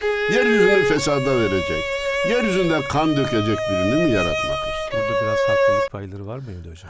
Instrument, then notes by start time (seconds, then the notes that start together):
violin
0.01 G#4
0.96 C#5
2.93 D#5
4.90 C#5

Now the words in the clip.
yeryüzünü fesada verecek, yeryüzünde kan dökecek birini mi yaratmak istiyorsun? Burada biraz haklılık payları var mıydı hocam?